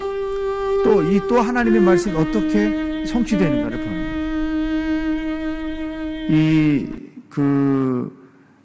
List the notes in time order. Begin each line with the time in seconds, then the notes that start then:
0.00 G4
1.63 F4
2.06 D#4
3.29 D4
3.69 D#4